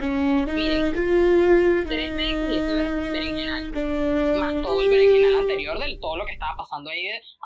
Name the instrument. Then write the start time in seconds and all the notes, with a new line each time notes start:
viola
0.00 C#4
0.46 D#4
0.95 F4
1.85 D#4
3.73 D4
4.66 G4